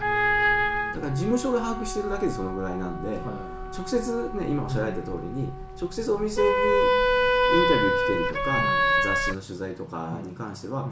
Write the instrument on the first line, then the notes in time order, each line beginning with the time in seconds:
oboe
0.00 G#4
0.97 F#4
6.36 B4
8.34 C#5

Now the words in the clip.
うん。だから事務所が把握してるだけでそのぐらいなんで、はいはいはい。直接ね今おっしゃられた通りに直接お店にインタビュー来てるとか、う雑誌の取材とかに関してはうん。